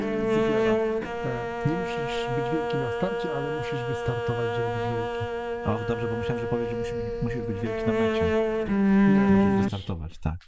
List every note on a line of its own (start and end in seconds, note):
0.00 1.02 A3
1.04 7.64 A#3
7.64 8.66 A3
8.68 9.68 G3